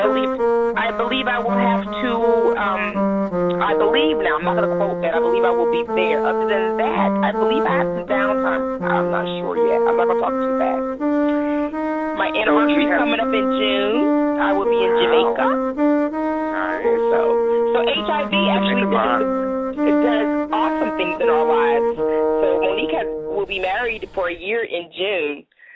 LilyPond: \new Staff \with { instrumentName = "bassoon" } { \time 4/4 \tempo 4 = 82 c'8 ais8 gis4 g8 gis8 ais8 gis8 | g8 f8 dis4 f4 ais4 | a4. g8 a8 f8 c'4 | f4 ais4 c'4 d'4 |
dis'4 d'4 c'4 d'4 | ais4 c'8 d'8 dis'4 ais4~ | ais8 gis8 g4 c'4 d'4 | dis'4 ais4 dis2 | }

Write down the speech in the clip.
I believe I believe I will have to um I believe now, I'm not gonna quote that, I believe I will be there. Other than that, I believe I have some downtime. I'm not sure yet. I'm not gonna talk too fast. My So anniversary's we have- coming up in June. I will be in Jamaica. Nice. So so HIV actually Jamaica does does awesome things in our lives. So Monique has will be married for a year in June.